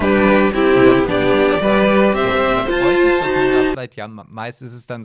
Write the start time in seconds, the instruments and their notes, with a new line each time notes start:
0.00 cello G3, viola D4, violin G4 B4
0.53 cello C4, violin E4 G4, viola E4
1.03 cello B3, viola D4, violin G4
1.09 violin D5
1.60 cello G3, viola G4, violin B4
2.12 cello C4, violin C5 E5
2.66 viola F4, cello F4, violin A5
3.21 cello D#4, viola F#4